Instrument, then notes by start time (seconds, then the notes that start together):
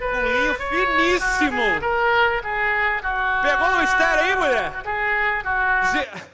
oboe
0.00 B4
0.58 C#5
1.19 F#4
1.50 G#4
1.81 A#4
2.44 G#4
3.02 F#4
4.84 G#4
5.44 F#4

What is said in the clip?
com linho finíssimo. Pegou o mistério aí, mulher? Je...